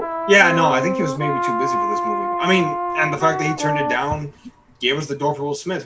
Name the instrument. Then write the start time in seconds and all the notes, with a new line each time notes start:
trombone
0.00 E4
0.39 C4
1.19 F4
3.19 F#4
3.58 D4